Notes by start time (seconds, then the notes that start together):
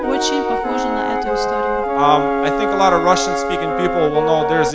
0.00 D#4 F#4 A#4 F#5
0.62 C4 D#4 G#4
1.22 G#3 G#4 C5
1.81 C#4 C#5 F5
3.66 C4
4.10 A#3 A#4 F#5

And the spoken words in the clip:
очень похоже на эту историю. Um, I think a lot of Russian speaking people will know there's